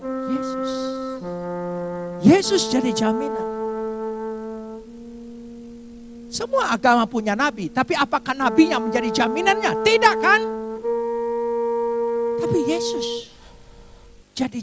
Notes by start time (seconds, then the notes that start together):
0.00 C4
1.19 F3
2.41 A3
4.80 A#3
8.39 A3
10.81 A#3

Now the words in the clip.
Yesus. Yesus jadi jaminan. Semua agama punya nabi, tapi apakah nabinya menjadi jaminannya? Tidak kan? Tapi Yesus jadi